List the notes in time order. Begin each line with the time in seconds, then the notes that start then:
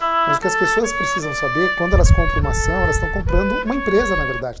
0.00 E4
0.41 A4
0.82 C#5
1.21 D5
2.04 C#5
2.42 A4
3.26 B4
3.66 C#5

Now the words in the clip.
Mas o que as pessoas precisam saber, quando elas compram uma ação, elas estão comprando uma empresa, na verdade.